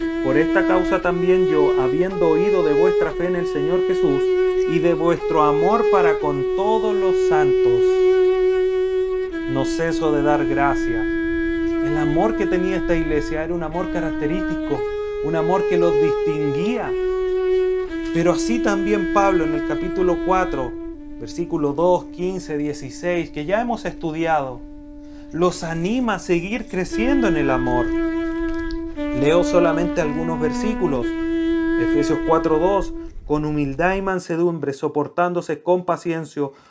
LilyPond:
\new Staff \with { instrumentName = "viola" } { \time 4/4 \tempo 4 = 58 e'4 fis'4 gis'4 fis'4~ | fis'4 gis'4 fis'2~ | fis'4 e'2.~ | e'4~ e'16 dis'4 gis'4.~ gis'16~ |
gis'16 fis'4 e'2~ e'8.~ | e'16 d'2.~ d'8.~ | d'2 e'2 | d'4 b4 e'2 | }